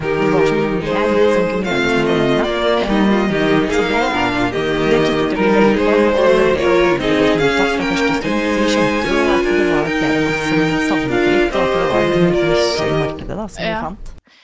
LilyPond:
<<
  \new Staff \with { instrumentName = "violin" } { \time 4/4 \tempo 4 = 146 ais'2 c''2 | f''4 dis''4 d''4 dis''4~ | dis''4 f''2 dis''4~ | dis''4 ais'4 c''2 |
cis''4 dis''4 f''4 g''4 | gis''1 | g''2. f''4 | dis''2 d''4 dis''4 | }
  \new Staff \with { instrumentName = "violin" } { \time 4/4 g'2 gis'2 | f'2. dis'8 f'8 | g'4 gis'8 ais'16 c''16 ais'8 f'8 g'4~ | g'4 ais'4 gis'4 c''4 |
ais'4 gis'2 ais'4 | c''2 cis''8 b'8 ais'4~ | ais'1 | c''2 ais'2 | }
  \new Staff \with { instrumentName = "viola" } { \time 4/4 dis'1 | c'2 ais2 | dis'2 d'4 ais4~ | ais4 dis'2 fis'4 |
f'4 dis'4 cis'2 | dis'2 f'2 | dis'2. f'4 | g'4 f'2 g'4 | }
  \new Staff \with { instrumentName = "cello" } { \time 4/4 dis2 gis2 | a2 ais4 g4 | dis4 ais4 ais,4 dis4~ | dis4 g4 gis4 a4 |
ais4 c'4 cis'4 ais4 | gis2 cis'4 d'4 | dis'4 dis4 dis'4 d'4 | c'8 ais8 gis8 f8 ais4 dis4 | }
>>